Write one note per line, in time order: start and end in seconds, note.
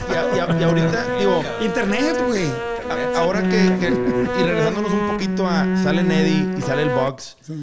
0.00 0.46 B3
0.47 0.94 E3
0.94 1.42 B3
1.42 1.87 A#3
1.87 2.34 B3
2.38 2.82 A#3
2.82 3.29 B3
3.33 3.79 F#3
3.79 4.25 B2
4.25 4.48 B3
4.48 4.72 A3
4.72 5.19 G#3
5.21 6.60 F#3
6.60 7.07 B3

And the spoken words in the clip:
y, a- y a- y ahorita, digo, Internet, güey. Internet. a- ahora que, y regresándonos un poquito a sale Neddy y sale el Box